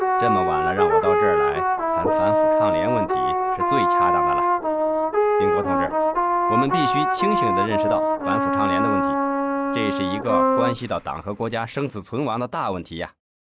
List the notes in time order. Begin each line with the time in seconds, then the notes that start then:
0.00 F#4
0.76 G#4
0.89 A4
1.03 G#4
1.54 F#4
1.78 E4
2.06 D#4
3.08 F#4
3.59 F4
4.61 D#4
5.13 G#4
5.63 C#4
5.89 D#4
6.15 F4
6.69 F#4
7.18 F4
7.69 D#4
8.19 C#4
10.24 C4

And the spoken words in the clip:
这么晚了，让我到这儿来谈反腐倡廉问题是最恰当的了。丁国同志，我们必须清醒地认识到反腐倡廉的问题，这是一个关系到党和国家生死存亡的大问题呀。